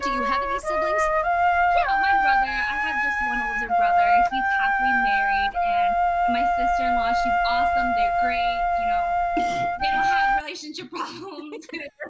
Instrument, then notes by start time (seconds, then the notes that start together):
flute
0.00 C#5
0.62 D#5
1.23 F5
1.85 G5
2.45 G#5
3.68 F5
4.29 G5
5.53 F5
9.79 G5